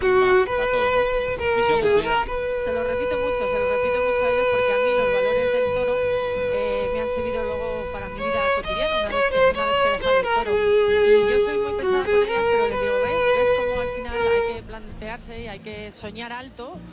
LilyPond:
\new Staff \with { instrumentName = "violin" } { \time 4/4 \tempo 4 = 132 fis'4 b'2 ais'4 | gis'8 ais'8 b'2.~ | b'1~ | b'1~ |
b'2 cis''4 dis''4 | cis''8 c''8 cis''4 c''8 ais'8 gis'4~ | gis'2 fis'8 gis'8 ais'4 | b'2. ais'4 | }